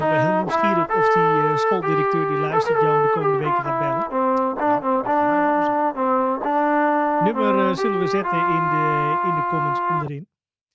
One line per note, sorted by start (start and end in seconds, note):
0.00 0.46 D#4
0.49 0.89 E4
0.89 1.80 A4
1.82 2.51 G4
2.52 2.63 A4
2.65 2.75 A#4
2.75 3.20 A4
3.20 3.43 G4
3.44 3.65 F4
3.65 4.10 E4
4.10 4.56 C4
4.59 4.82 D4
4.82 5.04 C4
5.06 5.94 D4
5.94 6.40 C4
6.44 7.33 D4
7.33 7.77 C4
7.77 8.23 G4
8.23 10.06 F4